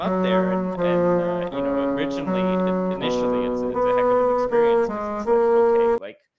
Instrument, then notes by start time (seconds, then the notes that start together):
bassoon
0.03 F#3
0.76 F3
1.50 C#3
2.25 F#3
2.98 B2
3.73 B3
4.50 A#3
4.88 G#3
5.25 A#3